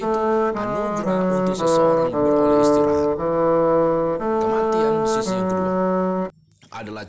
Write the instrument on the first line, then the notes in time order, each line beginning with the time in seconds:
bassoon
0.00 A3
0.54 G#3
1.04 F#3
1.57 E3
2.11 D3
3.17 E3
4.18 A3
5.24 F#3